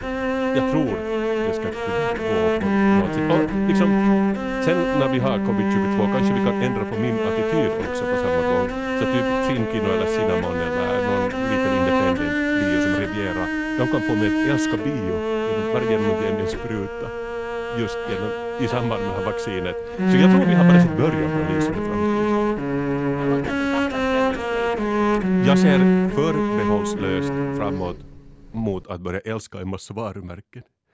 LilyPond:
\new Staff \with { instrumentName = "cello" } { \time 4/4 \tempo 4 = 69 c'4 a4 ais8 a8 g8 dis8 | g4 c'4 g2 | a4 b4 c'4 a4 | b4 c'4 d'4 dis'4~ |
dis'4 a2 ais4~ | ais2. fis8 f8 | dis4 gis4 cis4 cis'8 c'8 | ais8 gis8 fis4 gis4 cis4 | }